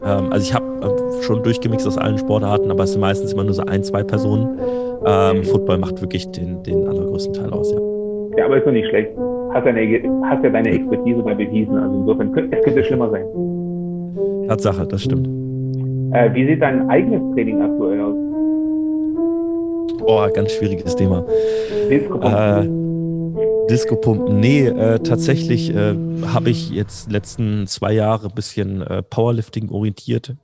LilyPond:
\new Staff \with { instrumentName = "tuba" } { \time 4/4 \tempo 4 = 72 c'4 b4 c'4 g4~ | g4 c'8 b8 a8 g8 fis4 | g4 gis4 a4 b4 | c'4 b4 c'4 a4 |
f4 g4 c2 | c'4 d'4 dis'4 e'4 | a4 b8 a8 gis8 fis8 e4 | a4 b4 e2 | }